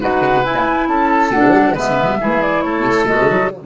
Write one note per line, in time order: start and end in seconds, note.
0.00 0.44 D#4
0.00 0.44 F#4
0.00 0.88 B4
0.00 0.43 F#5
0.43 0.87 E4
0.43 1.31 E4
0.43 0.87 G#5
0.87 1.31 C#4
0.87 1.73 A4
0.87 1.31 A5
1.31 1.73 D4
1.31 1.75 D4
1.31 1.75 F#5
1.73 2.17 G#3
1.73 2.19 B3
1.73 2.17 B4
1.73 2.42 E5
2.20 2.64 E3
2.20 3.07 E4
2.20 2.64 G#4
2.42 2.61 D5
2.61 3.07 A3
2.61 3.51 A4
2.61 3.04 C#5
3.06 3.29 G#3
3.06 3.51 F#4
3.06 3.50 D#5
3.29 3.51 F#3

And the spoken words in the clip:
la gente está, se odia a sí mismo y ese odio